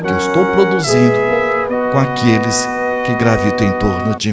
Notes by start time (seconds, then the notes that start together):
0.00 F#3 C#4 A#4 F#5
0.83 G#3 G#4 B4 E5
1.29 A#3
1.68 B3 F#4 D#5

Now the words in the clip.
que eu estou produzindo com aqueles que gravitam em torno de